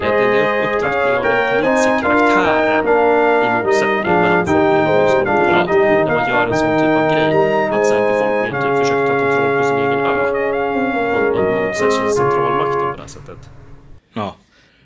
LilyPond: <<
  \new Staff \with { instrumentName = "trumpet" } { \time 4/4 \tempo 4 = 148 dis''2 f''4 g''4 | gis''4 f''4 g''4 f''4~ | f''4 dis''4 f''4 g''4~ | g''4 f''4 dis''4 f''4 |
g''2 ais''4 gis''4~ | gis''4 f''2.~ | f''4. dis''8 f''2 | dis''2 cis''2 | }
  \new Staff \with { instrumentName = "horn" } { \time 4/4 c''2 cis''2 | c''4 ais'2.~ | ais'2 gis'4 g'4 | c''4 f'4 g'4 ais'4~ |
ais'2. c''4~ | c''4 gis'2.~ | gis'2. ais'4~ | ais'4 gis'2. | }
  \new Staff \with { instrumentName = "trombone" } { \time 4/4 gis'2. ais'4 | dis'4 f'4 dis'4 d'4~ | d'4 dis'4 d'4 dis'4~ | dis'4 d'4 dis'4. d'8 |
dis'1~ | dis'4 cis'2.~ | cis'1~ | cis'4 c'4 f'2 | }
  \new Staff \with { instrumentName = "tuba" } { \time 4/4 gis2 cis'4 ais4 | c'4 d'4 dis'4 ais4~ | ais4 g4 f4 dis4 | gis8 g8 gis8 f8 g8 dis8 ais4 |
dis2 g4 gis4~ | gis4 cis2.~ | cis4 cis'4. c'8 ais8 gis8 | fis4 gis4 cis2 | }
>>